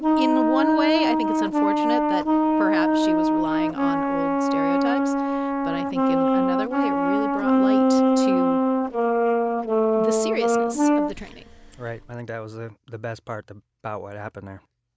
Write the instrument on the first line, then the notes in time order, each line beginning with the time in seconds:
saxophone
0.00 D#4
1.49 D4
2.23 D#4
3.72 C#4
5.92 C4
6.67 C#4
7.41 C4
8.91 A#3
9.64 A3
10.37 A#3
10.74 D4